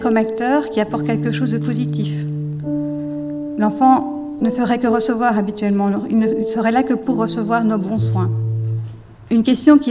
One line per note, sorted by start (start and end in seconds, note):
0.00 0.88 A3
0.88 2.63 D3
2.63 4.39 D4
4.41 4.84 B3
4.84 5.29 A3
5.29 6.17 G#3
6.18 7.05 A3
7.05 7.93 E3
7.96 8.84 A2